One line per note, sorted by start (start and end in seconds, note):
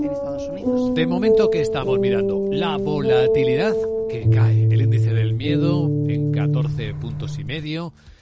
0.00 0.60 C#4
0.64 1.21 B3
1.21 1.81 A3
1.84 3.02 G3
3.02 4.22 A3
4.23 5.42 A2
5.42 6.62 D3